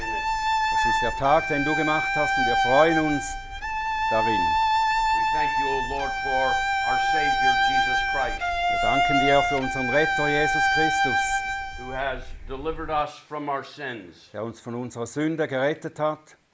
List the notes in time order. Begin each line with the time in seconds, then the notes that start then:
0.00 A5
1.23 G5
3.61 A5
5.99 G5
8.40 F5
9.61 G5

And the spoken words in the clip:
in it. Das ist der Tag, den du gemacht hast und wir freuen uns darin. We thank you, O Lord, for our Savior, Jesus Christ, Wir danken dir für unseren Retter Jesus Christus, who has delivered us from our sins der uns von unserer Sünde gerettet hat